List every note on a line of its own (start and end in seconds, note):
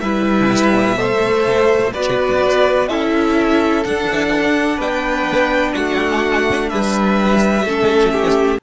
0.00 0.96 G3
0.00 0.96 E4
0.00 0.97 B4
0.00 1.90 E5
0.96 1.91 A3
0.96 1.91 A4
0.96 1.92 C5
1.92 2.90 B3
1.92 2.89 F#4
1.92 2.87 B4
1.92 2.88 D5
2.89 3.85 C#4
2.89 3.84 E4
2.89 4.76 A4
2.89 3.84 E5
3.84 7.65 D4
3.84 4.77 D4
3.84 4.79 F#5
4.76 5.72 B3
4.76 5.71 B4
4.76 5.73 G5
5.73 6.71 A3
5.73 6.69 F#4
5.73 6.68 F#5
6.68 7.62 G3
6.68 7.64 B4
6.68 8.59 E5
7.62 8.58 A3
7.62 8.59 C#4
7.62 8.12 A4
8.12 8.59 G4